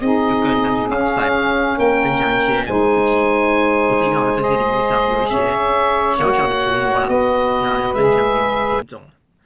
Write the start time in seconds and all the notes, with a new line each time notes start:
0.00 C4 D#4 G#4 D#5
0.88 C#4 F5
1.76 A#3 A#4 G5
2.65 G#3 D#4 C5 G#5
4.39 G#4 D#5
5.29 C#4 C#5 E5
6.18 A#3 F#4 F#5
7.08 B3 B4 D#5
7.93 G#3 G#4 E5